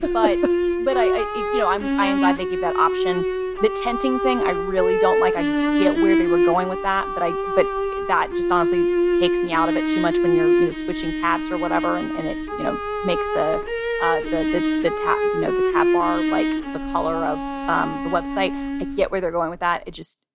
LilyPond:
\new Staff \with { instrumentName = "viola" } { \time 4/4 \tempo 4 = 101 f'4. fis'8 gis'4 cis'4 | fis'2 g'2 | a'4 d'4 e'8 f'8 g'4~ | g'2 f'2 |
dis'4 f'4 dis'2~ | dis'4 gis'2 ais'4 | dis'4 gis'4 fis'8 f'8 dis'4 | cis'1 | }